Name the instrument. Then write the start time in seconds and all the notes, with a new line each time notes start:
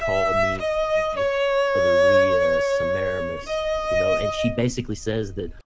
violin
0.00 E5
0.59 D#5
1.15 C#5
3.46 D#5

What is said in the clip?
call me Mother Rhea, Semiramis, you know, and she basically says that